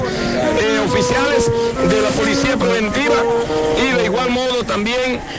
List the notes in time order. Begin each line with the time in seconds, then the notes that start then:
0.00 F#4
0.16 F4
0.42 D#4
0.63 C#4
0.86 B3
1.29 A#3
1.74 C4
2.15 C#4
2.59 F#3
2.79 G#3
3.03 A#3
3.46 D#3
3.89 F3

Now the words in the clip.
eh, oficiales de la Policía Preventiva y de igual modo también